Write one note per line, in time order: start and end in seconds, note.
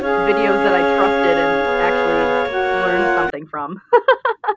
0.00 1.64 C#4
0.00 2.48 G#4
0.00 3.30 C#5
0.00 2.49 F5
1.64 2.46 B3
2.46 3.28 A#3
2.46 2.87 F#4
2.46 3.30 F#5
2.87 3.29 F4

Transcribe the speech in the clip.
videos that I trusted and actually learned something from.